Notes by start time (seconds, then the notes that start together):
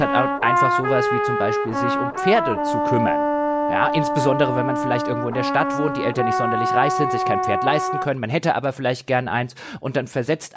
0.00 C#4
0.43 F4
0.83 G#4
1.71 C#4
2.14 F#4
2.35 E4
2.54 D4
5.33 C#4
6.17 F#4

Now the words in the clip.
halt einfach sowas wie zum Beispiel sich um Pferde zu kümmern. Ja, insbesondere wenn man vielleicht irgendwo in der Stadt wohnt, die Eltern nicht sonderlich reich sind, sich kein Pferd leisten können, man hätte aber vielleicht gern eins und dann versetzt